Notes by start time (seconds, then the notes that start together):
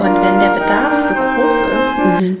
0.00 D4 F4 A#4 F5
0.56 D#4 G5
0.87 D4
1.14 C4 C5
1.40 A#3
1.71 C4 G#5
1.96 D4 F4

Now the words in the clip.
Und wenn der Bedarf so groß ist, mhm.